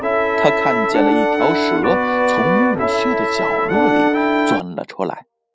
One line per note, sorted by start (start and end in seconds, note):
0.00 0.91 C#4
0.00 0.92 E4
0.00 1.84 A4
0.00 0.94 E5
0.91 1.84 D4
0.91 1.38 D4
0.91 1.83 F#5
1.38 1.82 E4
1.82 2.76 B3
1.82 2.75 F#4
1.82 2.75 B4
1.82 2.75 D5
2.75 3.70 C#4
2.75 3.70 E4
2.75 4.60 A4
2.75 3.69 E5
3.69 4.13 D4
3.69 4.60 D4
3.69 4.14 F#5
4.13 4.59 E4
4.13 4.60 G5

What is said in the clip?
他看见了一条蛇从墓穴的角落里钻了出来，